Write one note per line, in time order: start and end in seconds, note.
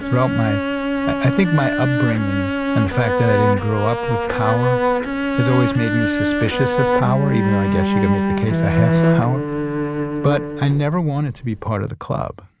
0.00 1.43 C#4
1.43 2.16 D4
2.17 2.89 C#4
2.90 3.58 B3
3.58 4.30 A#3
4.30 5.03 B3
5.04 5.75 C#4
5.75 6.47 D4
6.50 7.02 B3
7.02 8.47 G3
8.49 9.21 E3
9.23 10.68 D3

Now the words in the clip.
Throughout my, I, I think my upbringing and the fact that I didn't grow up with power has always made me suspicious of power, even though I guess you could make the case I have power. But I never wanted to be part of the club.